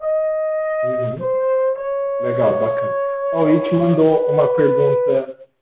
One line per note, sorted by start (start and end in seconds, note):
0.00 1.15 D#5
1.19 1.75 C5
1.75 4.06 C#5
4.09 5.21 B4